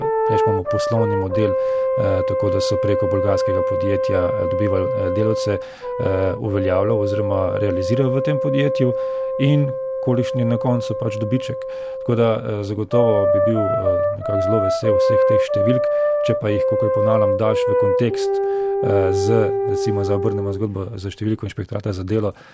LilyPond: \new Staff \with { instrumentName = "horn" } { \time 4/4 \tempo 4 = 93 a'4 d''8 ais'8 c''2~ | c''1~ | c''4 b'4 c''2~ | c''1~ |
c''1 | d''4 e''8 d''8 e''4 c''4 | d''4. c''4. b'4 | g'1 | }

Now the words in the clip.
rečemo, poslovni model, eh, tako da so preko bolgarskega podjetja eh, dobivali eh, delovce, eh, uveljavljal oziroma realiziral v tem podjetju in kolikšen je na koncu pač dobiček. Tako da eh, zagotovo bi bil eh, nekako zelo vesel vseh teh številk, če pa jih, kako ponavljam, daš v kontekst eh, z, recimo, za obrnemo zgodbo za številko inšpektorata za delo,